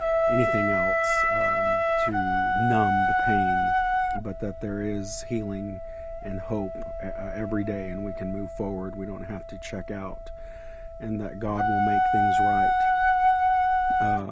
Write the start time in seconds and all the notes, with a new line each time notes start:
0.00 E5
2.11 F#5
4.17 E5
11.56 F#5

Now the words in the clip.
anything else um, to numb the pain, but that there is healing and hope uh, every day and we can move forward. We don't have to check out, and that God will make things right. Uh,